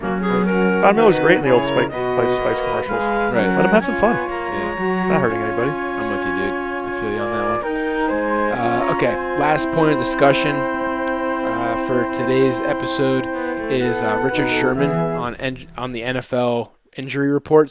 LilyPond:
<<
  \new Staff \with { instrumentName = "clarinet" } { \time 4/4 \tempo 4 = 126 fis'8 gis'8 ais'4 b'4 cis''4 | dis''2 f''4 fis''4 | gis''4 ais''2 gis''4~ | gis''1 |
g''4 gis''4. ais''8 gis''4 | g''1~ | g''1~ | g''4 fis''2 e''4 | }
  \new Staff \with { instrumentName = "flute" } { \time 4/4 cis'4 fis'2 gis'8 ais'8 | b'2. ais'4 | cis''1~ | cis''2. d''4 |
ais'4 c''4 cis''4 c''4~ | c''1~ | c''1~ | c''4 a'4 b'8 a'8 gis'4 | }
  \new Staff \with { instrumentName = "saxophone" } { \time 4/4 ais8 b8 cis'4 dis'4 e'4 | fis'2 gis'4 cis'4 | f'2 fis'4 f'4~ | f'1 |
dis'2 f'2 | e'1~ | e'1~ | e'2 dis'4 b4 | }
  \new Staff \with { instrumentName = "cello" } { \time 4/4 fis2 dis4 cis4 | b,4 ais4 gis4 fis4 | cis'8 b8 ais8 gis8 fis4 cis'4~ | cis'2. ais4 |
dis'4 gis4 cis'4 c'4~ | c'1~ | c'1 | b8 a8 b4 b,4 e4 | }
>>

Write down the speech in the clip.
silly. Like Von Miller's great in the old Spice Spice, Spice commercials. Right. Let him have some fun. Yeah. Not hurting anybody. I'm with you, dude. I feel you on that one. Uh, okay, last point of discussion uh, for today's episode is uh, Richard Sherman on en- on the NFL injury report.